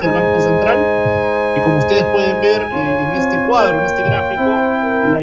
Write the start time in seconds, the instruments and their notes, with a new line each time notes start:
0.00 tuba G#3, trombone D#4, horn C5, trumpet G#5
2.70 tuba C#4, trombone F4, horn C#5
3.13 tuba C4
3.55 tuba A#3, trumpet G5
4.36 tuba C4, trombone E4, horn C5
4.82 horn A#4